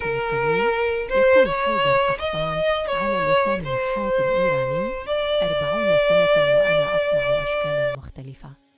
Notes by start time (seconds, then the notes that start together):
0.00 A#4
1.09 C5
1.45 C#5
2.18 D#5
2.87 C#5
3.64 C5
5.06 D5